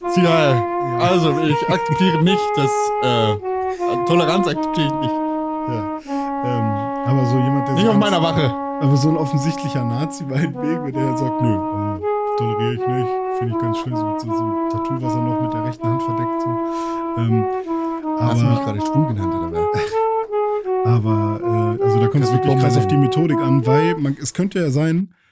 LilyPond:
\new Staff \with { instrumentName = "saxophone" } { \time 4/4 \tempo 4 = 80 f'2 ais'4 gis'4~ | gis'8 fis'8 f'4 dis'2 | cis'1~ | cis'2 b8 dis'4. |
gis'4 fis'4 e'8 dis'8 e'4 | dis'4 e'2 fis'8 e'8 | dis'8 cis'8 dis'8 e'8 gis'8 a'8 gis'8 fis'8 | e'8 f'8 g'8 fis'4. e'8 a'8 | }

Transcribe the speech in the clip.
Ja, Ja. also ich akzeptiere nicht, dass äh, Toleranz akzeptiere ich nicht. Ja. Ähm, aber so jemand, der Nicht so auf ganz- meiner Wache. Aber so ein offensichtlicher Nazi meinetwegen, wenn der halt sagt, nö, also toleriere ich nicht, finde ich ganz schlimm, so mit so, so einem Tattoo, was er noch mit der rechten Hand verdeckt, so. Ähm, Hast du mich aber, gerade schwul genannt, oder wer? aber äh, also da kommt es wirklich krass auf die Methodik an, weil man, es könnte ja sein,